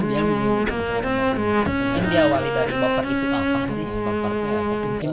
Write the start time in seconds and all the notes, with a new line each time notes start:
0.00 G#3
0.69 A#3
1.03 C4
1.36 G#3
1.65 C#4
2.04 D#4
2.35 A#3
2.70 C4
3.03 C#4
3.68 G#3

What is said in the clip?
diam di lingkungan cowok yang baper baper mungkin diawali dari baper itu apa sih? Oh, baper teh apa sih? Mungkin